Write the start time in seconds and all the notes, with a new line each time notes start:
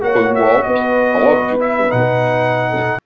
0.00 A#3 F#4 C#5 F#5
0.34 E5
0.62 B3 B4 D#5
1.59 E4 E5
1.89 B2 D#4 F#5
2.69 A4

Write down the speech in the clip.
Foi um golpe, óbvio que foi um golpe, né,